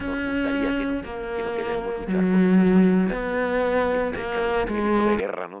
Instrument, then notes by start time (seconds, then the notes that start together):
cello
0.00 C#4
1.04 A#3
2.07 F#3
3.10 B3
4.15 A#3
4.67 G#3